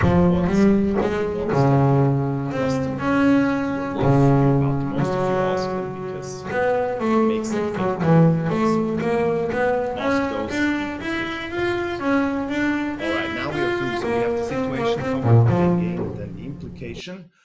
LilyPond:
\new Staff \with { instrumentName = "double bass" } { \time 4/4 \tempo 4 = 120 f4 g4 gis4 cis4~ | cis4 c'4 cis'2 | cis2 fis2~ | fis4 b4 a4 gis8 fis8 |
e4 a4 ais4 b4 | cis'4 d'4 e'4 f'4 | cis'4 d'4 e'4 f'4 | ais4 c'8 ais8 c'8 ais,8 f4 | }